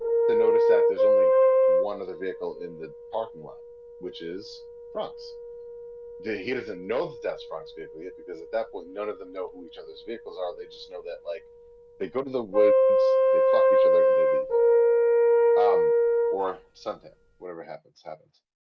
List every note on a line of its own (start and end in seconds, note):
0.00 0.96 A#4
0.96 1.90 C5
1.90 12.53 A#4
12.53 14.46 C5
14.49 16.43 A#4